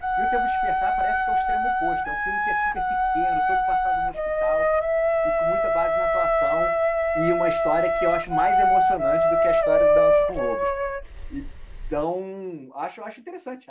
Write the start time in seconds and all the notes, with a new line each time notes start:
0.00 F#5
2.04 G#5
2.73 F#5
4.14 D#5
4.81 E5
8.27 F#5
8.97 E5
9.62 D5
10.34 C#5